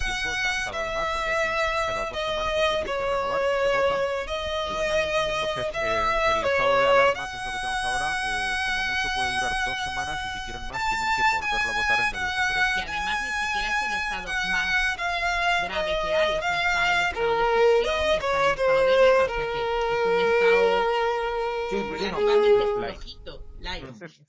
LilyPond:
\new Staff \with { instrumentName = "violin" } { \time 4/4 \tempo 4 = 84 fis''4 e''2 dis''4 | cis''2 dis''2 | e''4 cis''4 fis''2~ | fis''2. a''4 |
gis''4 fis''4 gis''2 | fis''4 f''4 dis''4 f''4 | ais'4 dis''8 cis''8 c''4 ais'4~ | ais'2. gis'4 | }